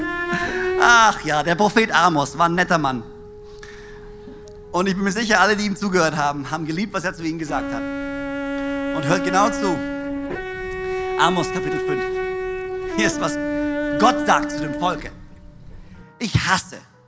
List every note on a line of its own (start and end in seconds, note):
0.00 0.47 F4
0.49 0.92 F#4
0.92 7.48 G#4
7.48 10.30 C#4
10.34 12.90 F#4
12.90 13.11 E4
13.11 14.98 D4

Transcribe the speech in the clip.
Ach ja, der Prophet Amos war ein netter Mann. Und ich bin mir sicher, alle, die ihm zugehört haben, haben geliebt, was er zu ihnen gesagt hat. Und hört genau zu. Amos Kapitel 5. Hier ist was Gott sagt zu dem Volke ich hasse,